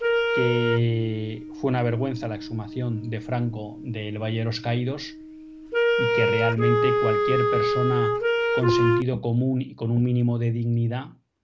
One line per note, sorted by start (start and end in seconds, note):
0.00 0.79 A#4
0.79 5.72 D#4
5.72 6.54 A#4
6.58 8.20 G#4
8.20 8.61 A#4
8.61 9.02 F4